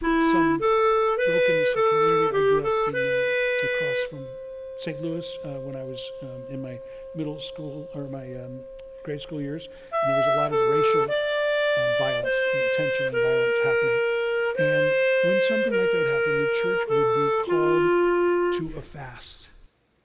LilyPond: \new Staff \with { instrumentName = "clarinet" } { \time 4/4 \tempo 4 = 103 e'4 a'4 b'4 a'4 | g'8 a'8 b'2 c''4~ | c''1~ | c''1~ |
c''4 e''4 a'4 d''4~ | d''4 c''4. ais'4.~ | ais'4 c''2 ais'4~ | ais'4 a'4 f'2 | }